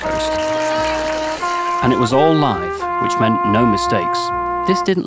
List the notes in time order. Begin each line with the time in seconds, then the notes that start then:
0.02 D#4
1.40 F4
2.11 G4
2.79 F4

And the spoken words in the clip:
Coast. And it was all live, which meant no mistakes. This didn't